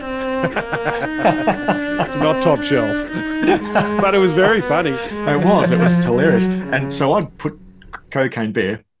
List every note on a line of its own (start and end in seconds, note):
0.00 0.51 C4
0.53 1.02 A#3
1.02 1.53 D#4
1.54 2.05 D4
2.06 2.56 C4
2.56 3.06 D4
3.07 3.58 D#4
3.59 4.07 G#3
4.07 4.58 A#3
4.58 4.83 B3
4.83 5.09 A#3
5.09 5.34 G#3
5.36 5.60 F#3
5.60 6.10 F3
6.10 6.61 F#3
6.62 7.13 C#3